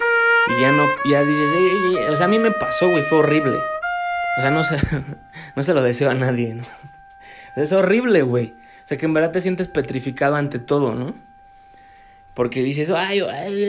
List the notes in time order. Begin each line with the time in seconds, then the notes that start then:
0.00 A#4
0.48 C5
0.97 C#5
1.93 D#5
3.81 F5
4.75 G5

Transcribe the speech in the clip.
Y ya no, ya dices, ey, ey, o sea, a mí me pasó, güey, fue horrible. O sea, no se, no se lo deseo a nadie, ¿no? Es horrible, güey. O sea, que en verdad te sientes petrificado ante todo, ¿no? Porque dices, ay,